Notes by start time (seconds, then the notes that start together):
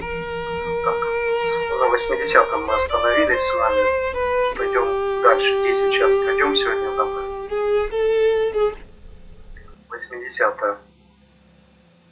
0.00 A#4
2.67 C5
2.89 D5
3.31 C5
4.13 B4
4.57 G4
7.48 G#4
7.90 A4
8.52 G#4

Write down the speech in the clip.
Так, на 80-м мы остановились с вами. Пойдем дальше. 10 час пройдем сегодня заповедь. 80